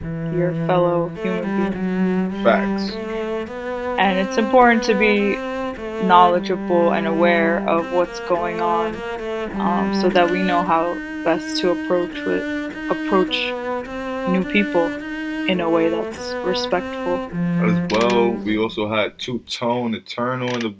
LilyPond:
\new Staff \with { instrumentName = "cello" } { \time 4/4 \tempo 4 = 104 e2 a8 g8 fis4 | g4 a4 b4 c'4 | b4 c'4 a4 g4~ | g4. c'8 ais8 a4 ais8 |
a8 g4 d'4 dis'4.~ | dis'4 d'4 dis'4 b4 | c'4 d'4 dis'4 a4 | b4 c'4 f4 g4 | }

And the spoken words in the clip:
your fellow human being. Facts. And it's important to be knowledgeable and aware of what's going on um, so that we know how best to approach with approach new people in a way that's respectful as well. We also had Two Tone Eternal in the building.